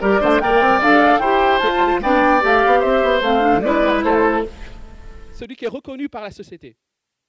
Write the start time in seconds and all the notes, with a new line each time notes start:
0.00 G3 G4 A#4 D5
0.20 A3 D4 C5
0.40 A#3 A#4 D5 G5
0.60 C4
0.81 D4 A4 F5
1.18 E4 G4 C5 G5
1.58 F4 A5
2.02 B3 D4 D5 G5
2.40 A3 G4 F5
2.65 B3
2.80 C4 C5 E5
3.02 B3
3.20 A3 C4 F5
3.39 D4
3.61 G#3 E4 B4 D5
4.03 A3 A4 C5